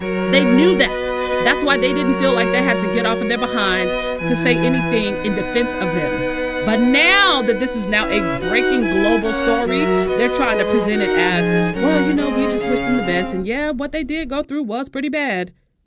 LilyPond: <<
  \new Staff \with { instrumentName = "violin" } { \time 4/4 \tempo 4 = 143 cis''2 dis''2 | cis''1 | dis''2 gis''2 | fis''1~ |
fis''2. e''4 | fis''4 gis''4 fis''4 e''4 | dis''2 fis''4 gis''4 | fis''4 dis''4 f''2 | }
  \new Staff \with { instrumentName = "violin" } { \time 4/4 ais'2 b'2 | ais'1 | b'1~ | b'1~ |
b'1~ | b'2 cis''4 ais'4 | b'2 ais'4 gis'4 | ais'4 gis'2. | }
  \new Staff \with { instrumentName = "viola" } { \time 4/4 fis'1~ | fis'1~ | fis'2 e'2 | dis'1~ |
dis'2. e'4 | fis'4 e'4 cis'4 fis'4~ | fis'4 gis'4 fis'4 dis'4 | cis'4 c'4 cis'4 c'4 | }
  \new Staff \with { instrumentName = "cello" } { \time 4/4 fis2 b2 | fis1 | b2 e2 | b1~ |
b2. cis'4 | dis'4 e'4 ais4 fis4 | b4 gis4 dis'4 f4 | fis4 gis4 cis2 | }
>>